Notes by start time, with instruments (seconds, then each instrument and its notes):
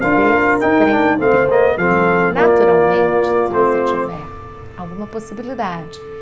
0.00 tuba D4, trombone F4, horn A#4, trumpet F5
0.60 trombone D#4, tuba D#4, trumpet G5
0.89 trombone D4
1.18 tuba A3, trombone C4, horn C5, trumpet F5
1.49 trombone A#3, trumpet D#5
1.77 tuba F3, trombone C4, horn A4, trumpet F5
2.34 trombone A#3, tuba A#3, horn F4, trumpet D5
3.52 tuba A3, trombone C4, trumpet C5